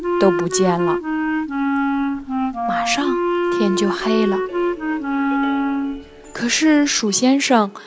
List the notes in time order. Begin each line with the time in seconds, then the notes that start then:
0.00 F4
0.47 F#4
0.75 F4
1.00 D#4
1.45 C#4
2.26 C4
2.51 A#3
3.00 F4
3.98 F#4
4.50 F4
4.76 D#4
4.99 C#4